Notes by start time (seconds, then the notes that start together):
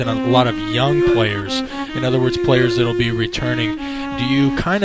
0.02 C4
0.43 D#4
0.85 F4
1.29 D#4
1.45 C4
1.70 C#4
1.88 D#4
2.07 F4
3.37 D#4
3.77 C#4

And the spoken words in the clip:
and a lot of young players. In other words, players that'll be returning. Do you kind